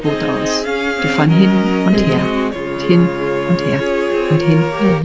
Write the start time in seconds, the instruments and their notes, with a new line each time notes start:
0.00 cello C4, viola D#4, violin G#4 D#5
0.63 viola C#4, cello C#4, violin F5
0.96 viola C4
1.25 cello F#3, viola C#4, violin A#4 D#5
1.91 cello G#3, viola C4, violin G#4
2.21 violin F#4
2.51 cello C#3, viola G#3, violin F4 C#5
3.78 cello C#4, viola F4, violin G#4
4.13 cello C4
4.39 cello A#3, violin A#4
4.71 viola G4